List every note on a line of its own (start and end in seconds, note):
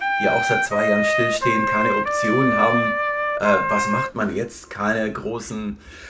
0.00 0.69 G5
0.70 1.39 D#5
1.41 2.04 C5
2.04 3.42 D5
3.44 4.13 C5